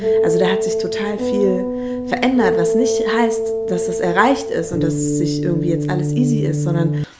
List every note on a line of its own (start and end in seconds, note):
0.00 1.18 A3
1.18 2.35 B3
2.35 4.71 A3
4.72 7.04 D3